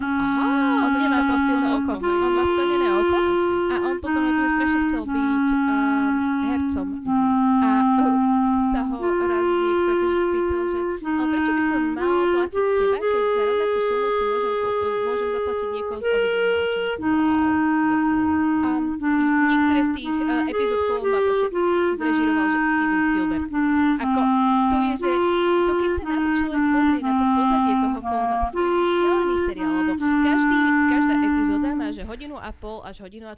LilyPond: \new Staff \with { instrumentName = "clarinet" } { \time 4/4 \tempo 4 = 60 cis'2 f'2 | dis'4 cis'2 c'4~ | c'4 f'2 dis'4 | f'8 g'8 gis'2. |
ais'4 dis'2 d'4 | dis'8 gis'8 g'8 f'8 dis'4. d'8 | c'4 f'4 dis'8 d'8 c'4 | ais8 f'4 dis'8 d'2 | }